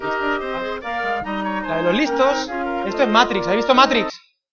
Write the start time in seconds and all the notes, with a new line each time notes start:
0.00 D#4 G4 A#4 D#5
0.20 D4
0.40 C4 C5
0.60 G#4
0.80 A#3 A#4 D5 F5
1.02 G#3
1.22 G3 D#4 D#5 A#5
1.44 C#5
1.62 G#3 C5 G#5
2.03 A#3 C#4 A#4 G5
2.27 C4 D#4
2.46 C#4 F4 G#4 F5
2.64 A#4
2.86 A3 C5 D#5
3.28 A#3 A#4 D5
3.68 C4 D#4 D#5
3.91 A4